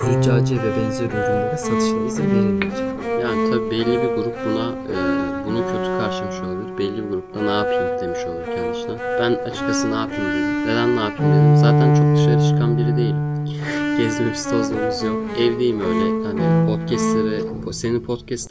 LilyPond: \new Staff \with { instrumentName = "double bass" } { \time 4/4 \tempo 4 = 110 c4 c'4 b4 a4 | g4 c'8 ais8 a4 ais4 | c'4 cis'4 fis2~ | fis4. b2 ais8~ |
ais8 b4 cis'4 d'4.~ | d'8 d2.~ d8~ | d4 d'4. cis'8 b8 a8 | gis4 a4 e4 a4 | }